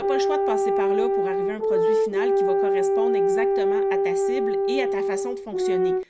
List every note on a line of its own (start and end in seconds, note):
0.00 1.58 G4
1.59 2.12 A4
2.12 5.52 G4
5.52 6.03 F#4